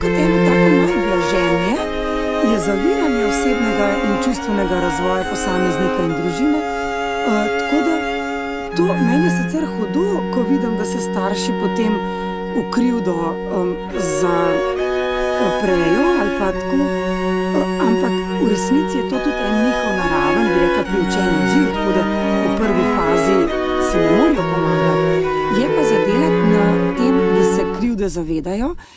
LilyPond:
<<
  \new Staff \with { instrumentName = "violin" } { \time 4/4 \tempo 4 = 69 c''4 cis''4 dis''4 f''4~ | f''4 fis''2 f''4~ | f''2 gis''4 fis''4~ | fis''1~ |
fis''4 gis''2 ais''4~ | ais''2 gis''2 | fis''4 dis''4 e''4 dis''4 | cis''4 b'2 a'4 | }
  \new Staff \with { instrumentName = "violin" } { \time 4/4 a'4 ais'4 gis'2~ | gis'4 ais'4 gis'2~ | gis'2. ais'4~ | ais'1 |
cis''4 dis''4 cis''2~ | cis''4 ais'4 dis''4 cis''8 b'8 | ais'2 gis'4 fis'8 gis'8 | ais'4 b'8 a'8 gis'4 fis'4 | }
  \new Staff \with { instrumentName = "viola" } { \time 4/4 f'2 dis'4 cis'4~ | cis'2 dis'4 cis'4~ | cis'1~ | cis'1 |
fis'2 f'4 fis'4~ | fis'2. f'4 | cis'4 dis'8 cis'8 b8 cis'8 dis'8 e'8 | fis'2 cis'2 | }
  \new Staff \with { instrumentName = "cello" } { \time 4/4 f4 ais4 c'4 cis'4 | c'4 ais4 c'4 cis'4~ | cis'2 f4 fis4~ | fis1 |
ais4 b4 cis'4 fis4~ | fis2 b4 cis'4 | fis4 g4 gis8 ais8 b4 | e4 dis4 f4 fis4 | }
>>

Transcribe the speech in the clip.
kot eno tako malo blaženje, je zaviranje osebnega in čustvenega razvoja posameznika in družine. Uh, tako da to meni je sicer hudo, ko vidim, da se starši potem v krivdo um, zaprejo ali pa tako. Ampak v resnici je to tudi en njihov naraven, bi rekla, priučen odziv, tako da v prvi fazi si ne morejo pomagati. Je pa zadelati na tem, da se krivde zavedajo